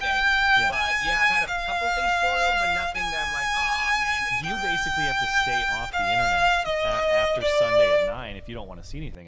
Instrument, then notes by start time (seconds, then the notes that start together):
violin
0.00 G5
0.72 G#5
1.47 F5
2.94 G#5
4.43 G5
5.92 F5
6.64 D#5
7.41 D5